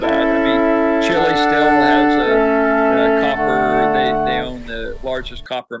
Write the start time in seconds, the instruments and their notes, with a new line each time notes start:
0.00 bassoon C#4, clarinet E4, oboe A4, flute E5
1.13 clarinet D4, bassoon D4, flute F#5
2.24 bassoon A3, clarinet C#4, flute E5
3.33 bassoon D3, clarinet A3, flute F#5